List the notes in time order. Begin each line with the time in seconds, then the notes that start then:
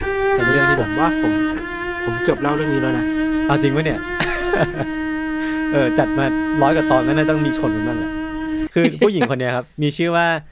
0.02 G4
0.39 F4
0.77 D#4
1.58 F4
2.36 D#4
3.94 F4
4.73 D#4